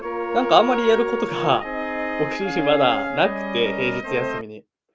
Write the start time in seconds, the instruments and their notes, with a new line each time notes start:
0.00 bassoon A#3, horn F4, oboe A#4, trumpet C#5
0.82 horn F#4
1.25 horn F4
1.59 bassoon C4, horn D#4, oboe G#4, trumpet D#5
2.39 bassoon C#4, horn C#4, trumpet F5
3.22 bassoon G3, trumpet D#5
3.62 oboe A#4
4.01 bassoon A3, horn C4, oboe C5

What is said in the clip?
なんかあんまりやることが僕自身まだなくて、平日休みに。